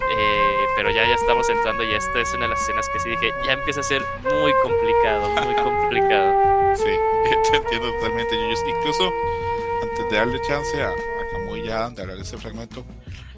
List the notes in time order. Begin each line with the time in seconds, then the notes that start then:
0.00 C5
0.83 A#4
1.66 C#5
4.24 C5
4.67 A#4
5.06 G#4
5.92 G4
6.78 A4
7.64 A#4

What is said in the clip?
eh, pero ya, ya estamos entrando y esta es una de las escenas que sí dije, ya empieza a ser muy complicado, muy complicado. Sí, te entiendo totalmente, Yuyos. Incluso antes de darle chance a, a Kamui y a Adam de hablar de ese fragmento,